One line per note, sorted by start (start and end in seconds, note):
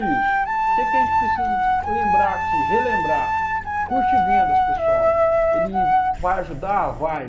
0.00 0.45 G5
0.45 1.36 A5
1.36 1.81 F#5
1.83 2.26 G#5
2.26 3.62 A5
3.64 3.87 G#5
3.87 4.77 F#5
4.77 5.68 E5
5.71 6.16 F#5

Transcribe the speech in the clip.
isso, o que, que a gente precisa lembrar aqui, relembrar? Curte vendas, pessoal. Ele vai ajudar? Vai.